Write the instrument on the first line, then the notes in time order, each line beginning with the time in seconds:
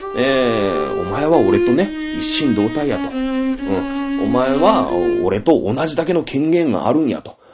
viola
0.00 G4
1.32 F4
1.76 D#4
2.89 C#4
3.11 C4
3.58 C#4
4.41 C4
4.88 F4